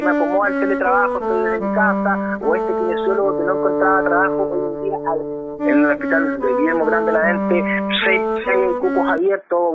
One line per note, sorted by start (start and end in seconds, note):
0.00 0.40 D4
0.42 0.82 C#4
0.83 1.19 B3
1.19 1.59 A3
1.59 2.39 G3
2.41 3.20 A3
3.20 5.58 D3
5.58 5.98 D4
5.98 6.38 C#4
6.39 6.79 B3
6.79 7.19 A3
7.21 8.00 G3
8.00 8.40 A3
8.43 8.80 B3
8.80 9.18 C#4